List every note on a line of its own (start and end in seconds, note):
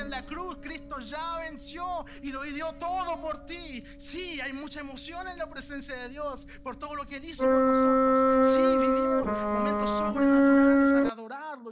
0.00 7.38 C#4
7.38 9.23 C4
9.25 10.13 G#3
10.13 11.05 C#4